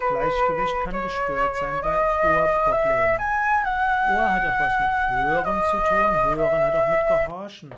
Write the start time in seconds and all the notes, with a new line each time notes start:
0.00 B4
0.92 C#5
1.82 D#5
2.71 E5
3.18 G#5
3.64 F#5
5.44 D#5
6.37 E5